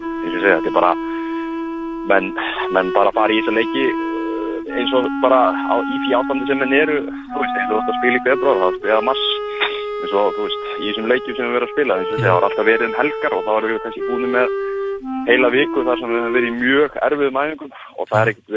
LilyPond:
\new Staff \with { instrumentName = "clarinet" } { \time 4/4 \tempo 4 = 116 e'1~ | e'4 fis'4 e'2~ | e'4 cis'2.~ | cis'2 b2 |
fis'4 gis'2.~ | gis'2. a'4~ | a'2. g'4~ | g'4 c'8 d'8 e'4 f'4 | }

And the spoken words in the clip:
eins og ég segi, þetta er bara, menn, menn bara fara í þessa leiki eins og bara á, í því ástandi sem henn eru, þú veist, eins og þetta spil í februar, það eða mars, eins og þú veist, í þessum leikjum sem við verðum að spila, eins og það har alltaf verið um helgar og þá erum við kannski búin með heila viku þar sem við hefum verið í mjög erfiðum æfingum og það er ekkert